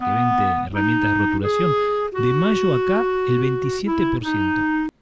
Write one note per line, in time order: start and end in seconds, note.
0.00 0.67 B3
0.72 1.40 D#4
1.40 2.10 G#4
2.12 3.83 F#4
3.83 4.18 E4
4.21 4.89 D#4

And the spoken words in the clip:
que vende herramientas de roturación. De mayo acá, el 27%.